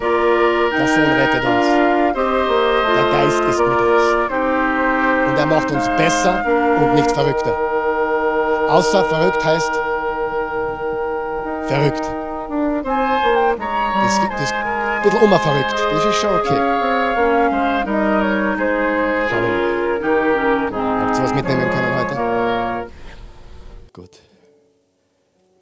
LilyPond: <<
  \new Staff \with { instrumentName = "flute" } { \time 4/4 \tempo 4 = 84 d''4 g''4 f''4 dis''4~ | dis''4 d''4 c''2 | f''2 g''2~ | g''1~ |
g''2 gis''8. g''16 ais''4 | gis''2 dis''4 f''4~ | f''4 dis''8 cis''8 c''4 ais'4~ | ais'4 gis'4 cis''2 | }
  \new Staff \with { instrumentName = "oboe" } { \time 4/4 ais'2. c''4~ | c''4 ais'4 g'2 | c''4 ais'2.~ | ais'1~ |
ais'2 c''4 cis''4 | c''8 ais'8 c''2 cis''4~ | cis''8 c''8 ais'4 gis'2 | g'4 dis'4 gis'4 ais'4 | }
  \new Staff \with { instrumentName = "clarinet" } { \time 4/4 f'4 dis'4 f'4 g'4 | f'2 dis'2~ | dis'4 d'4 dis'2~ | dis'1~ |
dis'1~ | dis'2 gis'2 | cis'4 dis'2 f'4 | dis'8 cis'8 c'4 gis4 ais4 | }
  \new Staff \with { instrumentName = "bassoon" } { \time 4/4 ais4 dis'4 d'4 c'8 ais8 | a4 ais4 c'2 | gis4 ais4 dis2~ | dis1 |
dis'4. d'8 c'8 ais8 gis8 g8 | gis2. cis'8 c'8 | ais8 gis8 g4 gis4 cis4 | dis4 gis,4 f4 ais,4 | }
>>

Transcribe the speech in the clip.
der Sohn rettet uns, der Geist ist mit uns. Und er macht uns besser und nicht verrückter. Außer verrückt heißt verrückt. Das, das ein bisschen umverrückt. Das ist schon okay. Halleluja. Habt ihr was mitnehmen können heute? Gut.